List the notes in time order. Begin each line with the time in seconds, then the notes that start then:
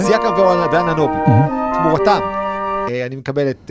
0.00 A#3 F4 D5 A#5
0.98 D#4 A#4 G5
1.24 D4
1.46 C4 D#5 A5
1.70 F4
1.95 G3 G4 D5 A#5